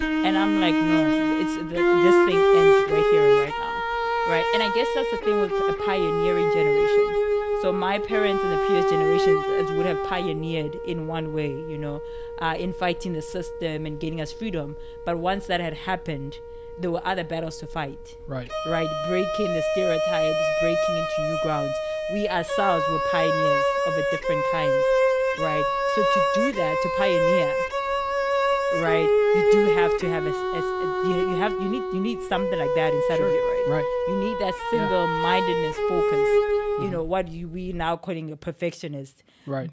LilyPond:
\new Staff \with { instrumentName = "violin" } { \time 4/4 \tempo 4 = 52 dis'4. f'8 g'8 gis'8 ais'4~ | ais'8 gis'16 g'16 gis'2 g'4~ | g'4 ais'2.~ | ais'1 |
dis''2.~ dis''8 cis''8~ | cis''4 c''4 cis''4 c''4 | cis''4 gis'4 fis'2 | b'2 ais'4 gis'4 | }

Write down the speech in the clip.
And i'm like no it's the, this thing ends right here and right now. Right? And i guess that's the thing with a pioneering generation. So my parents and the previous generations as would have pioneered in one way you know uh, in fighting the system and getting us freedom. But once that had happened there were other battles to fight. Right. right? Breaking the stereotypes, breaking into new grounds. We ourselves were pioneers of a different kind, right? So to do that, to pioneer, right, you do have to have a. you you have you need you need something like that inside Sure. of you, right? Right. You need that single mindedness, focus. You know what you we now calling a perfectionist, Right.